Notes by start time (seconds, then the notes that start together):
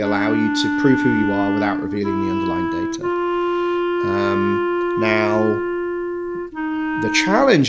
0.00 D4
2.00 E4
3.00 F4
6.52 D#4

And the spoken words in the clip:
allow you to prove who you are without revealing the underlying data. Um, now, the challenge